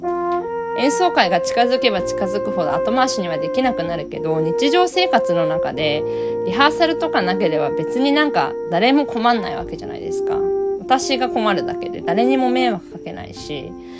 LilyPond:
\new Staff \with { instrumentName = "horn" } { \time 4/4 \tempo 4 = 150 f'4 ais'2 c''4~ | c''1~ | c''2~ c''16 ais'4.~ ais'16~ | ais'16 c''2 ais'4.~ ais'16~ |
ais'1~ | ais'1~ | ais'8 gis'8 g'2 f'4~ | f'2 g'4 f'4 | }